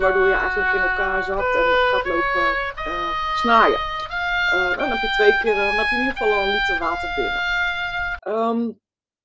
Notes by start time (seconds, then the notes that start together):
0.00 F#4
1.39 B4
2.04 C#5
2.76 D#5
4.09 F5
4.79 G5
5.45 G#5
6.15 G5
6.81 F5